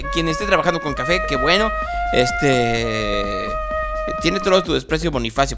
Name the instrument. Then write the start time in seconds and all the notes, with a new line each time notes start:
flute
0.02 C#5
0.95 D#5
1.86 F5
2.80 D#5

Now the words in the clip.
Quien esté trabajando con café, qué bueno. Este tiene todo tu desprecio Bonifacio.